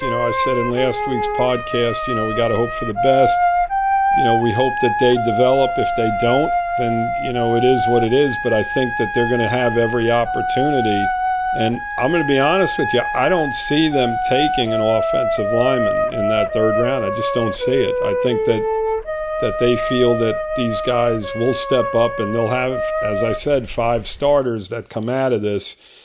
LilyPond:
\new Staff \with { instrumentName = "flute" } { \time 4/4 \tempo 4 = 82 c''4 gis'4 dis''2 | f''4 g''4 gis''4 f''4~ | f''2 fis''4 gis''4~ | gis''2 fis''2 |
gis''2. fis''4 | e''4 dis''4 e''8 dis''8 cis''4 | b'4 a'4 dis''2~ | dis''4 cis''2 dis''4 | }